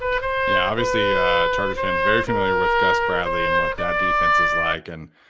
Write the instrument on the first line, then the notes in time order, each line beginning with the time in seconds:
oboe
0.00 B4
0.21 C5
0.77 B4
1.76 C5
2.27 A#4
3.24 C5
3.77 D5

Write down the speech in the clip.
Yeah, obviously, uh, Chargers fans very familiar with Gus Bradley and what that defense is like, and